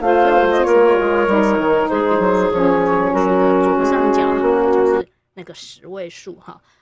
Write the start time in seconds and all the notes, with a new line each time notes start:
0.00 A3 F4 C5 F5
0.50 D#5
0.63 A#3 A#4 C#5
0.98 G#3
1.27 G3 D#4
1.57 D#3
1.89 G#3 G#4 C5
2.18 F#3
2.52 F3 C#4 C#5
3.12 F#3 F#4 A#4
3.77 G#3 G#4
4.41 A#3 F#4